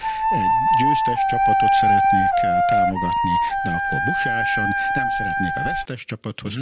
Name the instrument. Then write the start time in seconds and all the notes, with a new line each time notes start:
flute
0.00 A5
1.16 G5
2.32 F5
2.94 A#5
3.49 G5